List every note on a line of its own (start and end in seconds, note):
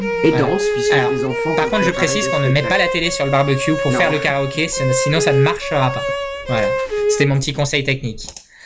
0.00 0.43 A#4
0.44 1.28 G#4
1.28 1.70 A#4
1.70 1.91 B4
1.91 2.56 C#5
2.58 3.01 C5
3.03 4.72 C#5
4.72 5.14 C5
5.14 5.57 G#4
5.59 6.45 C#5
6.45 6.88 C5
6.88 7.32 G#4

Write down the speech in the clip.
Et Ouais. danse, puisque Alors, les enfants. Par contre, je précise qu'on ne met pas la télé sur le barbecue pour Non. faire le karaoké, sinon ça ne marchera pas. Voilà, c'était mon petit conseil technique.